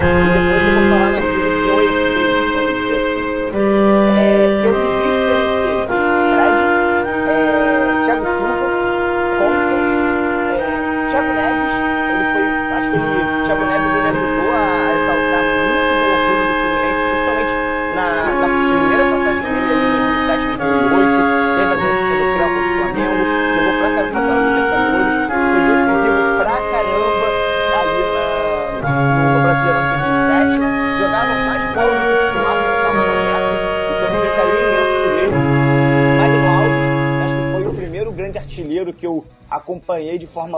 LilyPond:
<<
  \new Staff \with { instrumentName = "clarinet" } { \time 4/4 \tempo 4 = 51 c''2. d''4 | dis''4 f''4 g''4 f''4~ | f''4 g''2. | gis''1~ |
gis''4. f''4 ais''4 gis''8~ | gis''8 fis''4 f''4 dis''4.~ | dis''8 f''4 fis''8 gis''4 fis''8 f''8 | dis''2 cis''2 | }
  \new Staff \with { instrumentName = "oboe" } { \time 4/4 gis'4 c''2 b'4 | c''4 ais'2.~ | ais'2.~ ais'8 cis''8 | c''2.~ c''8 cis''8~ |
cis''8 dis''4 cis''2 c''8~ | c''8 ais'4 gis'8 ais'8 c''4.~ | c''8 cis''4. dis''4 cis''4~ | cis''4 c''4 gis'2 | }
  \new Staff \with { instrumentName = "clarinet" } { \time 4/4 f'4 dis'2 g'4~ | g'4 f'4 dis'4 f'4~ | f'4 dis'2.~ | dis'2.~ dis'8 f'8~ |
f'8 dis'4 gis'4 fis'8 f'8 dis'8~ | dis'8 cis'8 dis'8 f'8 g'8 gis'4.~ | gis'2. ais'4~ | ais'4 gis'8 fis'8 e'2 | }
  \new Staff \with { instrumentName = "double bass" } { \time 4/4 f8 g8 gis2 g4 | c'4 d'4 dis'2 | d'4 dis'2 dis4 | gis2.~ gis8 cis'8~ |
cis'8 c'4 cis'4 fis4 gis8~ | gis8 ais8 c'8 cis'4 gis4.~ | gis8 cis4 cis'4 c'8 ais8 gis8 | fis4 gis4 cis2 | }
>>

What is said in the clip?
E depois eu vou falar naquilo que eu herdei, vamos dizer assim. É, que eu vivi e experienciei. Fred, é, Thiago Silva, Conca, é, Thiago Neves, ele foi, acho que ele, Thiago Neves, ele ajudou a, a, exaltar muito do orgulho do Fluminense, principalmente na, na primeira passagem dele ali em 2007, 2008, teve a dancinha do Creu contra o Flamengo, jogou pra caramba aquela Libertadores, foi decisivo pra caramba ali na, no, no Brasileirão de 2007, jogava mais bola do que o titular, que era o Carlos Alberto, então eu tenho um carinho imenso por ele. Magno Alves, que acho que foi o primeiro grande artilheiro que eu acompanhei de forma